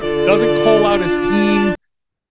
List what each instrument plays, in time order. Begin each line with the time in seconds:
0.00 cello D3, viola F4, violin A4 D5
0.87 cello D4, violin D5 A5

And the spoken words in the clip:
doesn't call out his team